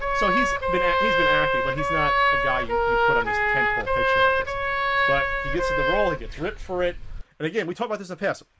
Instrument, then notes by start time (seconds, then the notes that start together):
oboe
0.00 C#5
0.61 C5
1.76 C#5
2.68 A#4
3.24 G#4
3.86 C5
4.45 C#5
5.57 C5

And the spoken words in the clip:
So he's been a- he's been acting, but he's not a guy you, you put on this tentpole picture like this. But he gets the role. He gets ripped for it. And again, we talked about this in the past.